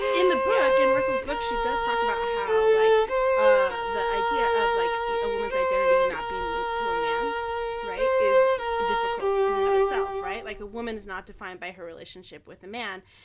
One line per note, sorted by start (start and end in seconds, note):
0.00 1.22 C5
1.27 2.46 A#4
2.46 3.08 A4
3.08 3.70 C5
3.70 5.50 A#4
5.50 6.11 C5
6.13 7.97 A#4
7.97 8.58 C5
8.58 9.19 A#4
9.19 10.42 G4